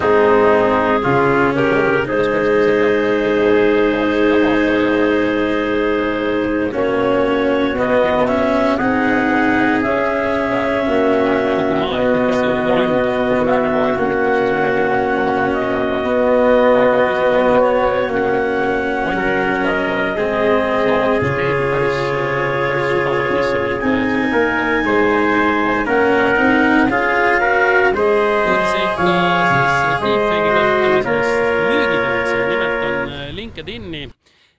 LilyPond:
<<
  \new Staff \with { instrumentName = "clarinet" } { \time 4/4 \tempo 4 = 58 gis'4. ais'8 c''2~ | c''2~ c''8 cis''4 dis''8 | e''8 fis''4 e''2 dis''8~ | dis''4 e''8 fis''4. dis''4~ |
dis''4 cis''8 fis''4. dis''4~ | dis''8 cis''2~ cis''8 gis''4~ | gis''4 fis''4 f''4 dis''4 | f''4 dis''4 cis''2 | }
  \new Staff \with { instrumentName = "trumpet" } { \time 4/4 dis'4 f'8 g'8 gis'2~ | gis'2~ gis'8 fis'4.~ | fis'8 gis'2 fis'4.~ | fis'1~ |
fis'2~ fis'8 ais'4 gis'8~ | gis'2.~ gis'8 ais'8 | c''4 ais'4 gis'8 ais'8 c''4 | cis''4 c''4 ais'2 | }
  \new Staff \with { instrumentName = "cello" } { \time 4/4 c'4 cis'4 dis'2~ | dis'2~ dis'8 cis'4 b8 | cis'8 dis'4 cis'2 b8~ | b4. cis'2 b8~ |
b4. cis'2 c'8~ | c'8 f'2~ f'8 dis'4~ | dis'4 cis'8 dis'8 f'8 fis'8 gis'4~ | gis'4. fis'8 f'2 | }
  \new Staff \with { instrumentName = "tuba" } { \time 4/4 gis4 cis4 gis2~ | gis2~ gis8 ais4 b8~ | b8 c'4 cis'4 ais4 b8~ | b4. ais2 b8~ |
b4. ais4 fis4 gis8~ | gis8 cis2 cis'8 c'8 ais8 | gis4 ais8 c'8 cis'4 gis8 fis8 | f8 cis8 gis4 ais2 | }
>>